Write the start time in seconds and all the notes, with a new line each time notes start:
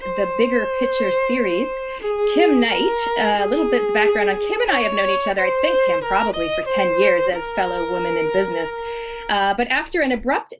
0.00 C5
2.02 G#4
2.67 A#4
3.37 G#4
4.67 C#5
5.37 C5
6.01 A#4
6.32 D#5
6.65 C5
7.34 A#4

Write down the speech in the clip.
the Bigger Picture series. Kim Knight, a little bit of background on Kim and I have known each other, I think, Kim, probably for 10 years as fellow women in business. Uh, but after an abrupt